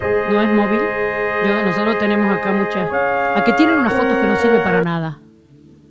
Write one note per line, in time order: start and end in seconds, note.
0.00 2.91 G#3
0.00 3.87 G#4
0.00 2.89 C5
0.00 2.89 D#5
2.89 3.87 C#4
2.89 4.82 C#5
2.89 3.85 F5
3.85 4.36 C4
3.85 4.83 A#4
3.85 4.82 F#5
4.36 4.83 A#3